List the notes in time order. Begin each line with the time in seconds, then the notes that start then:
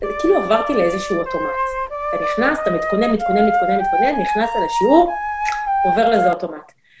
0.01 D5
1.25 C5
1.89 D5
2.53 D#5
3.18 F5
3.79 G5
4.11 G#5
4.40 A#5
5.07 G#5
5.66 G5
6.02 F5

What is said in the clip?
כאילו עברתי לאיזשהו אוטומט. אתה נכנס, אתה מתכונן, מתכונן, מתכונן, מתכונן, נכנס על השיעור, עובר לזה אוטומט.